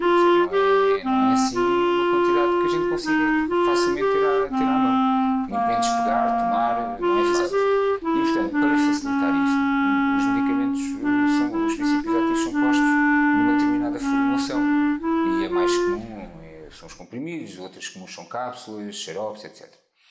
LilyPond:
\new Staff \with { instrumentName = "clarinet" } { \time 4/4 \tempo 4 = 120 f'4 g'4 c'4 f'4~ | f'2 dis'4 f'4 | g'4 c'2 ais4~ | ais2 f'4 g'4 |
e'4 d'4 cis'2~ | cis'2 d'4 e'8 d'8 | e'4 d'2. | cis'4 d'4 e'4 f'4 | }